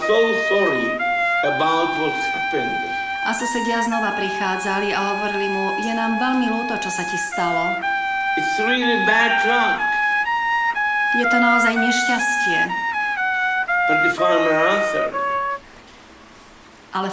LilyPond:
\new Staff \with { instrumentName = "trumpet" } { \time 4/4 \tempo 4 = 123 dis''2 f''4 g''4~ | g''2. ais''4 | gis''1~ | gis''2. f''4 |
g''2 gis''4 g''4 | gis''4 ais''4 gis''4 f''4 | fis''4 gis''4 ais''8 gis''8 fis''4 | f''4 dis''2 cis''4 | }